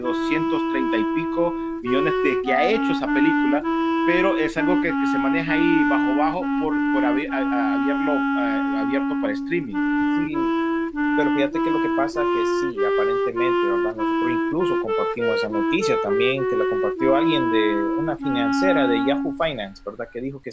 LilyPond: \new Staff \with { instrumentName = "clarinet" } { \time 4/4 \tempo 4 = 99 e'2. fis'4 | b8 cis'8 d'4 e'4. d'8 | cis'4 d'4. cis'8 d'4 | cis'1 |
d'4 e'4 d'4 e'4 | f'4 g'4 f'4 e'4 | f'8 a'8 ais'8 e'8 a'8 g'8 fis'4 | e'2 cis'2 | }